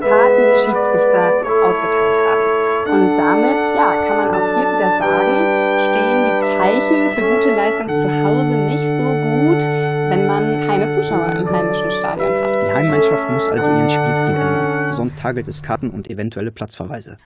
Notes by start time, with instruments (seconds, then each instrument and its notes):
0.00 tuba G#3, trombone B3, horn B4, trumpet E5
0.74 trumpet D5
1.43 tuba A3, trombone E4, horn A4, trumpet C#5
2.85 tuba D4, trombone D4, trumpet F#5
4.29 tuba F#3, trumpet A5
5.01 tuba G3, horn B4, trumpet G5
6.41 trumpet E5
7.16 tuba A3, trombone C#4, horn A4
7.86 tuba D3, trombone D4, trumpet F#5
11.09 tuba E3
11.45 tuba F#3, trumpet D5
12.15 tuba G3, horn B4, trumpet E5
12.86 tuba A3, trombone C#4, horn A4
13.55 tuba D3, trombone D4, trumpet F#5
14.32 trombone C#4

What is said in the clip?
Karten, die Schiedsrichter ausgeteilt haben. Und damit, ja, kann man auch hier wieder sagen, stehen die Zeichen für gute Leistung zu Hause nicht so gut, wenn man keine Zuschauer im heimischen Stadion hat. Die Heimmannschaft muss also ihren Spielstil ändern. Sonst hagelt es Karten und eventuelle Platzverweise.